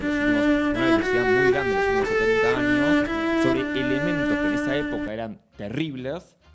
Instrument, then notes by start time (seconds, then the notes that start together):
cello
0.00 D4
0.75 E4
1.02 F#4
1.52 G4
2.05 A4
2.54 D4
3.06 E4
3.56 D4